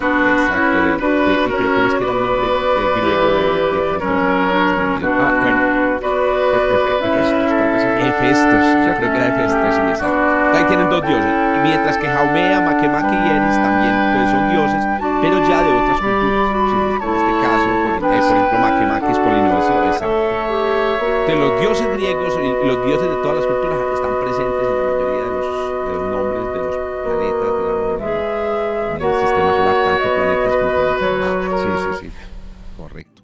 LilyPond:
<<
  \new Staff \with { instrumentName = "flute" } { \time 4/4 \tempo 4 = 60 b'4. cis''8 d''2 | cis''4 b'4 d''4 e''4 | fis''4 e''4 d''4 g''4 | fis''4 g''2 a''4 |
b''4 a''4 g''4 fis''4 | e''2 dis''2~ | dis''1 | e''4 fis''4 dis''4 cis''4 | }
  \new Staff \with { instrumentName = "oboe" } { \time 4/4 fis'4 b'8 ais'8 b'2 | ais'4 fis'4 b'4. a'8~ | a'4. g'8 fis'4 a'4~ | a'4 b'2 d''4~ |
d''4 cis''4 b'4 a'8 b'8 | cis''2 b'2~ | b'1~ | b'4 cis''4. b'4 ais'8 | }
  \new Staff \with { instrumentName = "clarinet" } { \time 4/4 d'8 e'8 fis'2 g'4 | cis'8 d'16 cis'16 d'4 fis'4 e'4 | d'4 cis'4 d'4 e'4 | d'2. fis'4 |
g'8 fis'8 e'4 d'8 e'8 fis'8 gis'8 | a'8 g'8 fis'2.~ | fis'1 | gis'4 fis'2. | }
  \new Staff \with { instrumentName = "bassoon" } { \time 4/4 b8 cis'8 d'8 cis'8 b4 e4 | fis4 b,4 b4 cis'4 | d'4 a4 b4 cis'4 | d'4 g2 d'4 |
g4 a4 b8 cis'8 d'4 | a4 ais4 b2~ | b2. ais4 | gis4 ais4 b4 fis4 | }
>>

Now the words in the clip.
exacto. De, de, y, pero ¿cómo es que era el nombre eh, griego de, de Plutón? Ah, se me olvidó. Ah, Bueno. en- eh, Efe- Hefestos, Era- tal vez era. Hefestos, yo ¿Cierto? creo que era Hefestos, sí, exacto. Ahí tienen dos dioses. Y mientras que Jaumea, Makemake y Eris también entonces son dioses, pero ya de otras culturas. Sí, En este caso, sí, eh, por ejemplo, Makemake es polinesio, exacto. sí. Entonces, los dioses griegos y y los dioses de todas las culturas están presentes en la mayoría de los, de los nombres de los planetas, digamos, en el, en el sistema solar, tanto planetas como planetas enanos. Sí, sí, sí. Correcto.